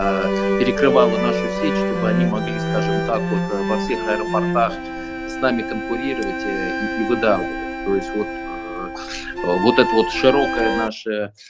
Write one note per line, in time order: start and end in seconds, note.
0.00 0.78 G3
0.00 0.75 G4
0.00 0.76 B4
0.00 2.34 D5
0.75 1.55 F#3
0.75 1.52 A4
0.75 1.15 A4
1.16 2.32 B4
1.55 1.94 G3
1.55 3.88 G4
1.94 2.32 F3
2.32 3.10 E3
2.32 10.50 C5
2.32 3.12 G5
3.12 3.49 F3
3.12 4.67 A5
3.49 3.88 G3
3.88 4.27 A3
3.88 4.66 F4
4.27 4.66 F3
4.67 9.36 C4
4.67 9.33 E4
4.67 9.35 G5
9.33 10.11 F4
9.33 10.12 F4
9.33 10.12 A5
10.12 10.88 C4
10.12 10.88 E4
10.12 10.88 G5
10.53 10.88 A#4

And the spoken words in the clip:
перекрывала нашу сеть, чтобы они могли, скажем так, вот во всех аэропортах с нами конкурировать и, и выдавливать. То есть вот, э, вот эта вот широкая наша